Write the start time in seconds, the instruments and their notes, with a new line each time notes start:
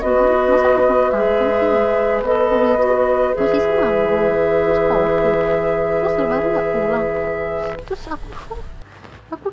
0.00 bassoon B3, clarinet F#4, oboe B4, flute D#5
1.09 bassoon G#3, clarinet G#4, flute E5
2.21 bassoon B3, clarinet A4, flute D#5
2.78 clarinet F#4
3.33 bassoon E3, clarinet G#4, flute E5